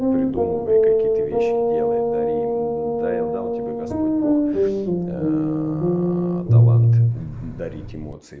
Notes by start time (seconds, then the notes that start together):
0.00 C4
0.36 A#3
0.65 A3
1.31 A#3
3.89 D#4
4.21 D4
4.54 G3
4.86 F3
5.17 D#3
5.79 F3
6.48 A#2